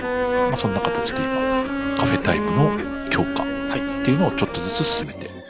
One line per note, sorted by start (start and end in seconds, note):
0.00 0.53 B3
0.53 1.09 A#3
1.11 1.66 C4
1.66 2.22 C#4
2.23 2.79 G#3
2.81 4.47 C#4
4.47 5.03 A#3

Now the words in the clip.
まあ、そんな形で今カフェタイムの強化はいっていうのをちょっとずつ進めて